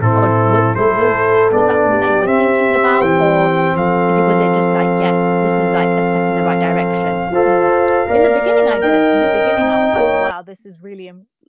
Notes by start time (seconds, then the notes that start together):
0.00 A2 C4 E4 A4
0.75 A3 E4 A4 C5
1.51 B3 D4 D5
1.89 G4
2.25 C4 E5
3.01 E3 G5
3.75 F3 A4 F5
7.30 F4 A4 C5
8.07 A#3 A#4 D5
8.81 D#4 D#5 G5
9.20 C#4
9.56 C4 D#4
9.95 A#3 C#5